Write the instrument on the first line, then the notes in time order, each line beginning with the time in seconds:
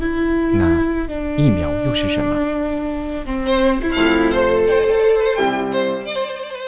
viola
0.00 E4
1.08 D4
3.25 C4
3.82 E4
4.35 A4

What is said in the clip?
那疫苗又是什么？